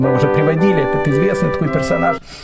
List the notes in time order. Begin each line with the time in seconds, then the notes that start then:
0.00 G3 B3 D4 G4
0.55 B3 D4 G4 D5
1.08 G3 G4 B4
1.63 C4 C5 E5
1.88 B4
2.06 A#4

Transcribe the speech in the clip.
Мы уже приводили этот известный такой персонаж